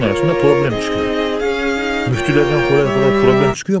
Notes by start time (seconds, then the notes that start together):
0.00 A#3 F4 A#4 C#5
0.69 C4 D#4 G#4 D#5
1.39 C#4 F5
1.77 D#4
2.12 A#3 F4 C#5 G5
2.82 G3 G4 E5
3.36 A#4